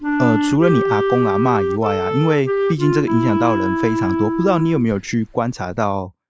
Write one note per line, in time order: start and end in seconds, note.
0.00 0.58 D4
0.58 1.79 G4
1.79 2.40 A4
2.44 2.74 G4
2.77 3.04 F4
3.04 4.85 E4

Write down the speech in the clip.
呃，除了你阿公阿嬷以外啊，因为毕竟这个影响到人非常多，不知道你有没有去观察到，